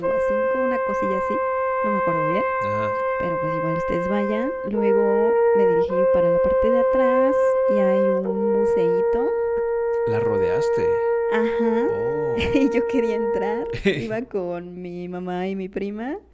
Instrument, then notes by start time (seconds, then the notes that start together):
horn
0.01 C5
4.73 A#4
5.88 C5
8.25 A#4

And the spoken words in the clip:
o a 5, una cosilla así. No me acuerdo bien. Ajá. Pero pues igual ustedes vayan. Luego me dirigí para la parte de atrás y hay un museíto. La rodeaste. Ajá. Oh. Y yo quería entrar. Iba con mi mamá y mi prima.